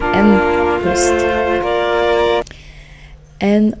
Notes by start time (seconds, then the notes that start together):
0.00 A#3 D4 F4 A#4
0.80 A3 F4 C5
1.61 A#3 A#4 D5